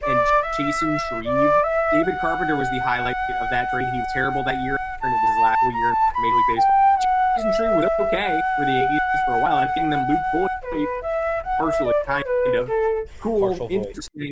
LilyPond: \new Staff \with { instrumentName = "flute" } { \time 4/4 \tempo 4 = 147 d''4 e''2 d''4 | e''4 fis''2.~ | fis''1~ | fis''16 a''4.~ a''16 ais''8 a''8 b''4 |
g''4 fis''4 e''2 | fis''1~ | fis''2 b'4 e''4 | fis''8 e''8 d''8 cis''8 b'4 a'4 | }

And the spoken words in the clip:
and Chasen Shreve. David Carpenter was the highlight of that trade. He was terrible that year, and it was his last full year in Major League Baseball. Chasen Shreve was okay for the Yankees for a while, and getting them Luke Voit, partially, kind of cool, Partial interesting.